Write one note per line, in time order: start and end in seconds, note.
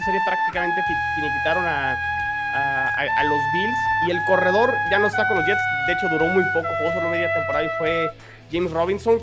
0.00 0.51 A5
0.54 3.06 G#5
3.06 4.08 A5
4.11 5.12 G#5
5.12 6.62 F#5
6.62 8.15 E5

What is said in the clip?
serie prácticamente finiquitaron a, a, los Bills. Y el corredor ya no está con los Jets, de hecho duró muy poco, jugó solo media temporada y fue James Robinson,